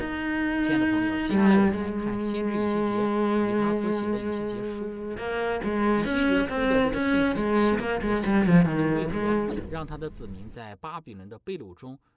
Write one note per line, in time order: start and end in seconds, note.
0.00 1.30 D#4
1.30 1.72 G3
1.72 5.17 G#3
5.17 5.60 A#3
5.64 6.05 G#3
6.05 6.48 C#4
6.49 6.92 C4
6.93 7.35 C#4
7.35 7.79 G#3
7.79 8.01 A#3
8.01 8.23 G#3
8.25 8.46 G3
8.46 8.65 F3
8.65 9.08 D#3
9.12 9.56 G#3